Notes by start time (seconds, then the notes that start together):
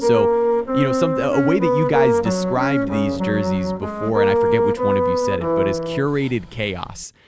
0.00 A#3
0.66 C4
1.29 C#4
1.59 B3
1.91 A#3
2.23 F#3
2.55 C#4
2.88 C#3
3.18 F#3
3.80 G#3
4.13 A#3
4.76 B3
5.39 E3